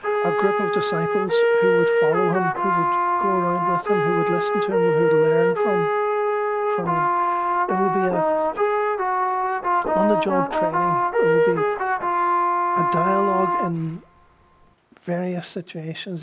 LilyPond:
\new Staff \with { instrumentName = "trombone" } { \time 4/4 \tempo 4 = 140 gis'2. ais'4~ | ais'4 gis'8 fis'8 f'2~ | f'4 gis'2 ais'4~ | ais'4 gis'2. |
f'2 fis'4 dis'4 | gis'4 fis'4. f'8 dis'4 | cis'8 dis'8 f'4 ais'4 gis'8 fis'8 | f'1 | }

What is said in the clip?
a group of disciples who would follow him, who would go around with him, who would listen to him, who would learn from, from him. It would be a on the job training, it would be a dialogue in various situations.